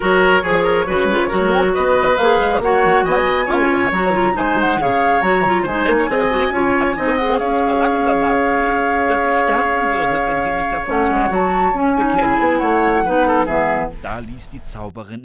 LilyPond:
<<
  \new Staff \with { instrumentName = "flute" } { \time 4/4 \tempo 4 = 138 cis''1 | dis''4 f''4 fis''4 gis''4~ | gis''4 ais''4 gis''8 fis''8 f''4 | ais''4 gis''2.~ |
gis''8 fis''8 f''2.~ | f''1~ | f''4 fis''4 a''4 gis''4~ | gis''4 fis''2 e''4 | }
  \new Staff \with { instrumentName = "oboe" } { \time 4/4 ais'4 gis'8 ais'8 b'4 ais'4 | b'2 cis''4 dis''4 | cis''2 c''4 cis''4~ | cis''4 c''8. cis''16 dis''4 cis''4 |
dis''4 cis''2.~ | cis''1~ | cis''1 | gis'4 cis''4 b'8 a'8 gis'4 | }
  \new Staff \with { instrumentName = "clarinet" } { \time 4/4 fis'4 gis'4 fis'8 f'8 fis'4~ | fis'4 gis'4 fis'2 | f'4 fis'8 f'8 dis'4 gis'4 | fis'8 f'8 dis'4 gis'8 fis'8 f'4 |
dis'8 gis'2.~ gis'8~ | gis'1~ | gis'4 cis'4 fis'4 cis'8 dis'8 | e'2 dis'4 b4 | }
  \new Staff \with { instrumentName = "bassoon" } { \time 4/4 fis4 f4 cis4 fis4 | b4 ais8 gis8 ais4 b4 | cis'4 fis4 gis4 cis4 | fis4 gis8 ais8 c'4 cis'4 |
c'4 cis'2.~ | cis'1~ | cis'4 a8 gis8 fis4 cis'4~ | cis'8 b8 a4 b4 e4 | }
>>